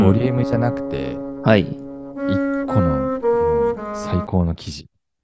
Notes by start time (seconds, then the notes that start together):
0.00 C#3
2.14 C#4
2.66 C4
3.21 A#3
3.75 G#3